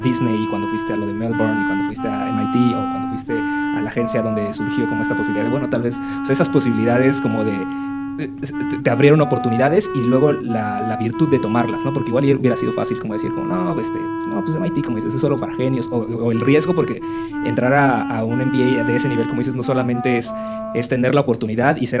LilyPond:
\new Staff \with { instrumentName = "clarinet" } { \time 4/4 \tempo 4 = 92 e'2 d'4 c'4~ | c'4 d'4 a4 d'4~ | d'4 cis'2.~ | cis'4 d'8 cis'8 b4 fis'4 |
b4 e'2 fis'4 | e'1~ | e'4 fis'4 e'8 d'8 cis'4 | d'2 c'8 b8 a4 | }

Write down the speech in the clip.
Disney y cuando fuiste a lo de Melbourne y cuando fuiste a MIT o cuando fuiste a la agencia donde surgió como esta posibilidad de, bueno, tal vez, o sea, esas posibilidades como de te, abrieron oportunidades y luego la, la virtud de tomarlas, ¿no? Porque igual hubiera sido fácil como decir, como, no, este, no, pues MIT, como dices, es solo para genios, o, o el riesgo, porque entrar a, a un MBA de ese nivel, como dices, no solamente es, es tener la oportunidad y ser